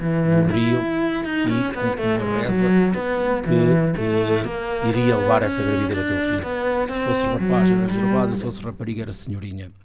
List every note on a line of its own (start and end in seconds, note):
0.00 0.49 E3
0.50 1.24 E4
1.24 1.49 D#4
1.49 1.73 C#4
1.74 1.97 B3
1.97 2.19 A3
2.19 2.44 G#3
2.47 2.94 F#3
2.94 3.43 B3
3.45 3.94 E3
3.96 4.44 A3
4.44 4.93 A#3
4.93 5.42 B3
5.42 5.91 C#4
5.93 6.42 D4
6.42 6.88 B3
6.88 7.37 C4
7.39 7.88 F#3
7.90 8.39 G3